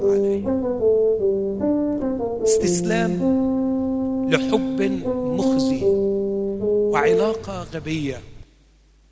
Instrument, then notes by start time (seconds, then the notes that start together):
tuba
0.00 G3
0.45 C4
0.61 B3
0.79 A3
1.19 G3
1.60 D4
2.01 C4
2.19 A#3
2.41 A3
2.61 F3
3.19 C4
5.04 B3
5.39 C4
5.80 G3
6.59 G#3
7.00 A3